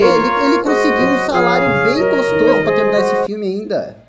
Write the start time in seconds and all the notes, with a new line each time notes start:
0.00 A#3 F4 A#4 C#5
0.64 G#3 F#4 C5 D#5
0.99 F#3
1.32 F3 G#4 C#5 F5
1.66 C#3
1.95 F#3 A#4 D#5
2.31 D#3
2.62 G#3 G#4 C5
2.96 F#4